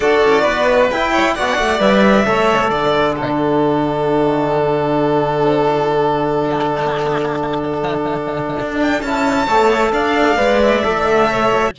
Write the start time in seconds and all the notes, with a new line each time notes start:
0.00 D4 F#4 A4 D5
0.23 C#4
0.41 B3 B4
0.90 E4 G5
1.11 C#5
1.34 B3 F#4 D5 F#5
1.58 A3
1.79 G3 B4 E5
2.25 A3 A4 C#5
2.70 D3 D5 F#5
3.15 D4 A4
8.59 D4
8.82 G5
9.01 C#4 E4 A5
9.46 A3 A4 C#5
9.92 D4 D5 F5
10.36 G#3 B4
10.62 E5
10.83 A3 A4
11.27 C#5